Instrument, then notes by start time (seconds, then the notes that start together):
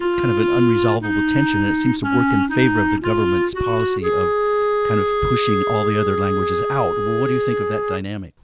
clarinet
0.00 F4
1.00 D#4
2.00 C#4
2.48 D#4
3.01 F4
3.52 F#4
4.00 G#4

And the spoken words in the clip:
kind of an unresolvable tension, and it seems to work in favor of the government's policy of kind of pushing all the other languages out. Well, what do you think of that dynamic?